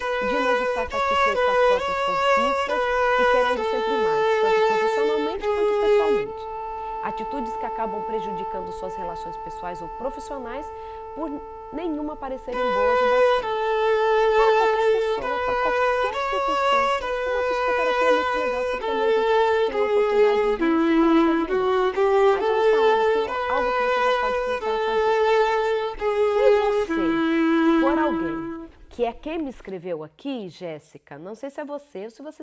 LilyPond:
\new Staff \with { instrumentName = "violin" } { \time 4/4 \tempo 4 = 67 b'4 cis''8 b'8 cis''4 b'4 | a'2 gis'4 a'4~ | a'1~ | a'2 b'4 a'4~ |
a'4 b'4 cis''4 b'4~ | b'4 a'4 gis'4 e'4 | fis'8 g'8 a'4 b'4. a'8~ | a'4 gis'4 e'2 | }